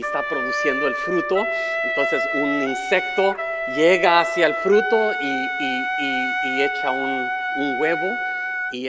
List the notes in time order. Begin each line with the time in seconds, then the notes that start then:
0.02 D5
1.34 E5
2.66 F#5
3.37 E5
4.71 F#5